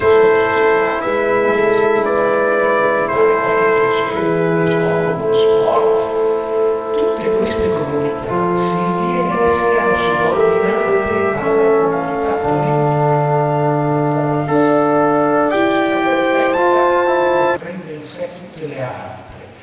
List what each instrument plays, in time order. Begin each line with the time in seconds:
0.00 tuba A3, trombone E4, horn A4, trumpet C5
1.01 tuba G#3, horn B4, trumpet E5
1.54 horn A4
2.04 horn B4, trumpet D5
3.08 tuba A3, horn A4, trumpet C5
4.12 tuba E3, horn G#4, trumpet B4
5.17 tuba A3, horn A4, trumpet C5
8.28 tuba F3, trombone F4
9.29 tuba A#3, horn A#4, trumpet D5
10.32 tuba A3, trombone G4
10.38 trumpet E5
10.86 tuba G3
11.35 tuba A3, trombone C#4, horn A4
11.90 trumpet F5
12.41 tuba D3, trombone D4
14.47 tuba D4, trombone A4, horn D5
15.50 tuba E4, trombone G4, trumpet G5
16.05 horn C5
16.53 tuba F4, trombone F4, trumpet A5
17.06 trombone E4